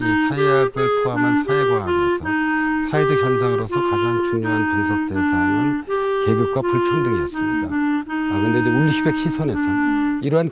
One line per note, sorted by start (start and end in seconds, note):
0.00 0.34 D#4
0.34 0.71 G4
0.74 1.10 G#4
1.12 1.45 D4
1.45 1.81 G4
1.83 2.20 F4
2.21 2.92 D#4
2.92 3.65 G4
3.69 4.40 F4
4.40 5.10 D#4
5.10 5.83 D4
5.86 6.60 G4
6.60 7.30 F4
7.30 7.67 D#4
7.67 8.03 D4
8.06 9.50 D#4
9.50 10.23 D4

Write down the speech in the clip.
이 사회학을 포함한 사회과학에서 사회적 현상으로서 가장 중요한 분석 대상은 계급과 불평등이었습니다. 아, 근데 이제 울리히백 시선에선 이러한